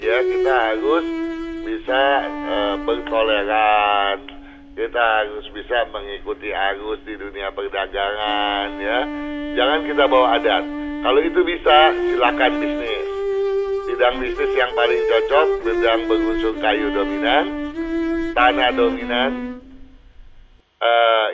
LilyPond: \new Staff \with { instrumentName = "viola" } { \time 4/4 \tempo 4 = 98 fis'4 e'2 d'4~ | d'2 cis'2~ | cis'1~ | cis'4. d'2~ d'8~ |
d'2. f'4 | d'4 g'2 c'16 f'16 g'8 | a'4 g'8 f'8 e'4 d'4~ | d'4 e'4 d'8 c'8 b4 | }